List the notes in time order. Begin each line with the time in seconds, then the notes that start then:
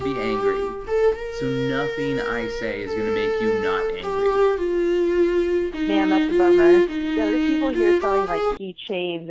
0.00 G4
0.87 A4
1.15 A#4
2.86 A4
4.03 G4
4.57 F4
5.73 D#4
6.30 F4
6.88 D#4
7.74 F4
8.01 G4
8.27 G#4